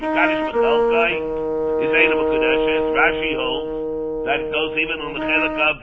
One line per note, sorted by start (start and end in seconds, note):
0.01 0.52 D#4
0.52 1.05 A#3
1.08 5.16 D#3
5.16 5.67 D#4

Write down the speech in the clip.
mekadosh bechelkai is ein. Rashi holds that it goes even on the chelik of